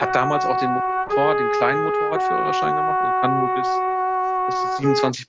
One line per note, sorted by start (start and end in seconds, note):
0.00 1.07 F#4
1.09 2.14 G#4
2.14 4.82 F#4
4.83 5.09 G#4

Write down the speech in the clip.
Hat damals auch den Motor, den kleinen Motorradführerschein gemacht, also kann nur bis, das ist 27